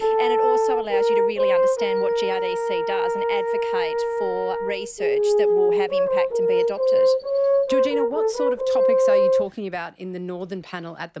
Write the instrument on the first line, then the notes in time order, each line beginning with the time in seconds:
horn
0.00 A4
0.90 A#4
1.36 C5
1.77 A#4
4.98 G#4
5.89 C#5
6.07 C5
6.30 A#4
6.77 C5
7.22 C#5
7.67 C5
7.89 A#4
8.12 A4
8.34 B4
8.57 C5